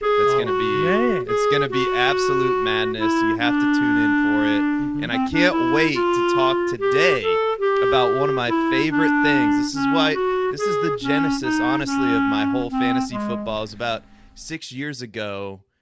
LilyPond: \new Staff \with { instrumentName = "clarinet" } { \time 4/4 \tempo 4 = 142 gis'4 fis'2 gis'4 | fis'2. e'4 | d'1 | c'8 d'8 e'4 f'2 |
g'4 a'4 g'2 | e'4 d'2 cis'4 | fis'4 gis'4 cis'4 dis'4 | cis'2 c'4 gis4 | }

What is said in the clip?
That's oh, going to be man. it's going to be absolute madness. You have to tune in for it. Mm-hmm. And I can't wait to talk today about one of my favorite things. This is why this is the genesis honestly of my whole fantasy football. Is about 6 years ago